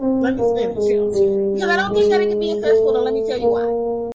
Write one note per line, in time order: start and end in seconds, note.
0.00 0.38 C4
0.38 0.75 A#3
0.75 1.12 G#3
1.13 1.88 G3
1.89 2.62 G#3
2.62 3.37 A3
3.40 4.12 A#3